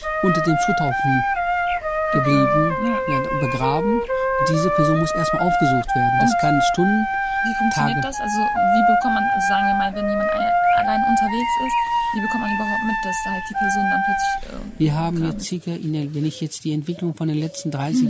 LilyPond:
\new Staff \with { instrumentName = "flute" } { \time 4/4 \tempo 4 = 133 dis''4 f''4 g''4 f''4 | dis''4 d''4 c''2 | ais'4 c''4 d''4 dis''4 | f''4 g''4 f''4 g''4~ |
g''2 gis''4 f''4 | g''2 dis''4 f''4 | g''4 ais''2 a''4~ | a''2 g''2 | }